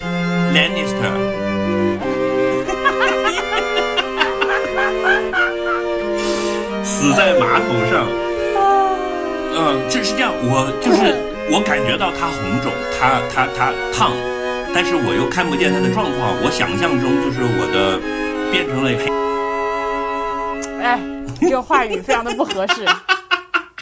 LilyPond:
<<
  \new Staff \with { instrumentName = "violin" } { \time 4/4 \tempo 4 = 90 f''4 d''2 c''4 | dis''4 f''4 dis''2 | d''2 dis''4 f''4 | d''4 dis''2.~ |
dis''2 f''2 | fis''4 gis''2 ais''4 | gis''2 fis''4 gis''8 fis''8 | e''1 | }
  \new Staff \with { instrumentName = "violin" } { \time 4/4 c''2 b'4 g'4 | c''4 d''4 c''2 | ais'2. c''4 | ais'8 gis'8 g'2. |
gis'4 c''4 cis''2~ | cis''4 dis''4 cis''8 b'8 ais'4 | dis''4 cis''8 b'8 ais'4 gis'4~ | gis'1 | }
  \new Staff \with { instrumentName = "viola" } { \time 4/4 gis'4 g'4. f'8 dis'4 | g'4 gis'4 g'4 fis'4 | f'2 ais4 f'4~ | f'4 dis'2.~ |
dis'4 gis'2. | fis'2 f'4 fis'4~ | fis'4 f'4 fis'4 dis'4 | cis'1 | }
  \new Staff \with { instrumentName = "cello" } { \time 4/4 f4 g4 g,4 c4 | c'4 b4 c'8 ais8 a4 | ais4 gis4 g4 a4 | ais4 c'2.~ |
c'4 gis4 cis'4 b4 | ais4 b4 cis'4 fis4 | b4 cis'4 dis'4 c'4 | cis'1 | }
>>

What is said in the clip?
Lannister，死在马桶上。嗯，就是这样。我就是我感觉到它红肿，它它它烫。但是我又看不见他的状况，我想象中就是我的变成了黑。哎，这个话语非常的不合适。